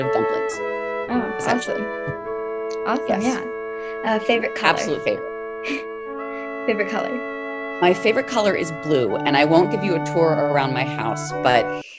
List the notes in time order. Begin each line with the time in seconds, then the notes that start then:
0.00 A3 A4 C#5 E5
0.52 G#3 E4 B4
1.09 F#3 F#4 A4 D5
1.65 G#3 E4 B4
2.18 A3 A4
2.25 C#5
6.05 C#4
6.18 E5
9.06 D3 D4 F#5
11.03 E4
11.29 D4 F#4 B4